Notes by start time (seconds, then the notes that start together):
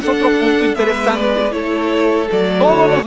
0.00 D4 A4 F#5
0.74 G#3 B3 B4 E5
1.14 D5
1.50 A3 E4 A4 C#5
2.29 F#3 A3 D5
2.65 D3 F#4 C#5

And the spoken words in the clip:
es otro punto interesante. Todos los